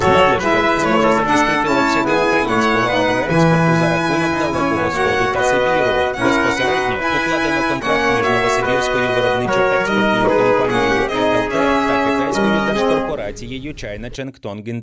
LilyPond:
<<
  \new Staff \with { instrumentName = "violin" } { \time 4/4 \tempo 4 = 146 cis''4 e''4 cis''4 fis''4 | a''4 gis''4 fis''2 | gis''1 | fis''4 dis''2 fis''4~ |
fis''4 gis''2 fis''4 | e''4 dis''2 cis''4 | dis''4 b'4 fis''4 dis''4 | e''2 dis''2 | }
  \new Staff \with { instrumentName = "trumpet" } { \time 4/4 a'4 b'4. a'4.~ | a'16 cis''8. gis'4 cis''4 b'4~ | b'2. cis''4~ | cis''4 b'2 ais'4 |
b'2. cis''4~ | cis''4 b'2 ais'4~ | ais'4 gis'4. g'8 gis'4~ | gis'2 ais'4 gis'4 | }
  \new Staff \with { instrumentName = "saxophone" } { \time 4/4 fis'4 e'2 d'4 | e'2. dis'4 | e'1 | fis'2. e'4 |
fis'4 e'2 cis'4 | fis'1 | dis'2 cis'4 dis'4 | cis'2. c'4 | }
  \new Staff \with { instrumentName = "double bass" } { \time 4/4 fis4 gis4 a4 d'4 | cis'4 b4 a4 b4 | e2 e'8 dis'8 cis'8 b8 | ais4 b2 cis'4 |
dis'4 e'2 ais4~ | ais4 b2 fis4 | g4 gis4 ais4 c'4 | cis'2 g4 gis4 | }
>>